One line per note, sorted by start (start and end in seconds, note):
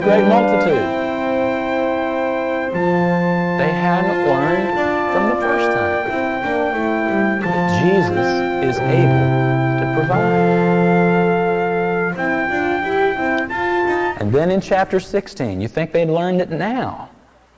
0.00 0.70 G3
0.00 0.70 D4
0.00 0.67 B4
0.00 0.34 G5
0.37 0.69 F5
0.69 2.72 C4
0.69 2.72 E4
0.69 4.74 C5
0.69 2.71 G5
2.72 4.07 F3
2.72 6.07 F4
2.72 5.40 A5
4.07 4.39 F4
4.39 4.73 E4
4.75 5.07 D4
4.75 6.06 D5
5.07 5.38 C4
5.38 6.06 A#3
5.38 7.42 G5
6.06 6.42 C4
6.06 6.41 E4
6.06 14.15 C5
6.43 6.73 A#3
6.43 6.73 D4
6.73 7.07 A3
6.73 7.40 E4
7.08 7.42 G3
7.42 8.08 F3
7.42 8.78 F4
7.42 8.09 A5
8.08 8.75 C4
8.15 10.13 G5
8.78 10.12 C3
8.78 10.12 E4
10.12 12.14 F3
10.12 12.14 A4
10.12 12.16 F5
12.15 12.49 C4
12.15 12.47 E4
12.15 13.48 G5
12.47 12.83 D4
12.47 12.81 F4
12.81 13.16 E4
12.81 13.14 G4
13.14 13.50 C4
13.14 13.48 E4
13.48 14.16 F4
13.48 13.84 F4
13.48 14.16 A5
13.86 14.20 D#4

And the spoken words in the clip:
great multitude? They hadn't learned from the first time that Jesus is able to provide. And then in chapter 16, you think they'd learned it now.